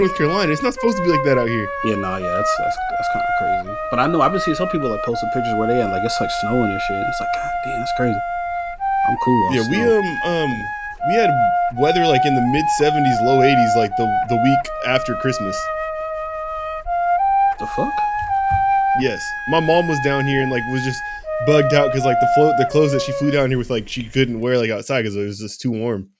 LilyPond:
\new Staff \with { instrumentName = "flute" } { \time 4/4 \tempo 4 = 82 cis''4 c''4 cis''4 dis''8 f''16 fis''16 | f''4 dis''2 f''4~ | f''1 | g''8 ais''8 gis''2 f''4 |
fis''4 gis''8 fis''8 f''4 fis''8 f''8 | dis''2. f''8 g''8 | gis''4 g''4 gis''2~ | gis''4 dis''4 f''4 cis''4 | }